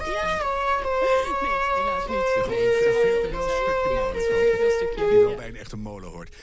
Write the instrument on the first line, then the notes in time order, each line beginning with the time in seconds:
viola
0.00 D#5
0.41 C#5
0.84 C5
1.24 C#5
2.07 C5
2.49 A#4
3.33 C5
4.13 A#4
4.96 G#4